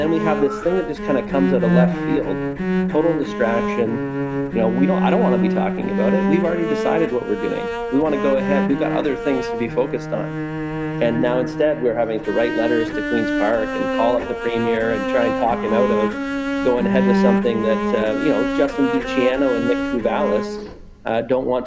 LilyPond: \new Staff \with { instrumentName = "cello" } { \time 4/4 \tempo 4 = 93 gis4 ais8 gis8 fis8 f8 dis8 cis8 | fis8 dis8 gis4 cis4 fis4~ | fis4 g4 a4 ais4~ | ais8 gis8 g8 dis8 ais4 dis4~ |
dis2. dis'4 | d'4 c'4 ais4 c'4 | gis4 cis'4 g4 gis4 | cis'4 ais8 c'8 cis'4 gis4 | }